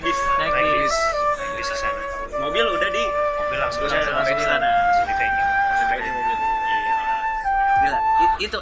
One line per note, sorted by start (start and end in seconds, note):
0.02 0.44 C#5
0.44 0.90 D5
0.90 1.13 E5
1.13 1.36 D5
1.36 2.28 C#5
2.31 4.13 D5
4.13 4.59 E5
4.59 5.05 F5
5.05 5.97 G5
5.99 7.43 A5
7.43 7.89 G5
7.90 8.36 A5